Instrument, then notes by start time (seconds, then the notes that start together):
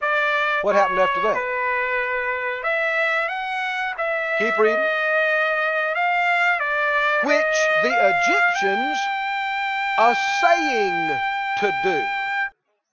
trumpet
0.01 D5
0.69 C#5
1.34 B4
2.63 E5
3.28 F#5
3.97 E5
4.63 D#5
5.94 F5
6.59 D5
7.27 D#5
7.89 F5
8.54 G5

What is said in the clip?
What happened after that? Keep reading. Which the Egyptians are saying to do.